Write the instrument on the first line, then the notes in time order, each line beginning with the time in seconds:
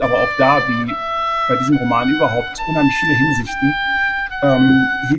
oboe
0.01 D5
0.87 E5
1.71 F#5
2.57 A5
3.46 G5
4.30 F#5